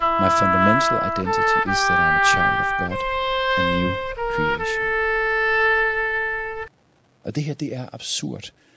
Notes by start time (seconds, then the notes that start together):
0.00 E4
1.25 A4
1.66 G4
2.90 C5
4.16 A#4
4.58 A4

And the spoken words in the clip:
my fundamental identity is that I'm a child of God, a new creation. Og det her, det er absurd